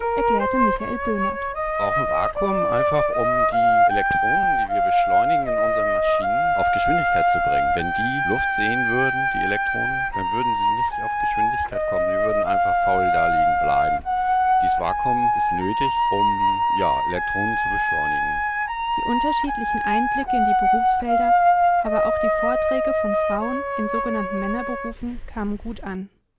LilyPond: \new Staff \with { instrumentName = "flute" } { \time 4/4 \tempo 4 = 77 ais'8 c''8 cis''4 dis''4 d''4 | dis''8 f''8 g''4 f''4 dis''4 | f''2 g''2~ | g''4 ais''4 gis''4 dis''4 |
f''2 fis''4 gis''4 | ais''2 gis''2 | ais''4 gis''4 fis''4 f''4 | dis''2 cis''2 | }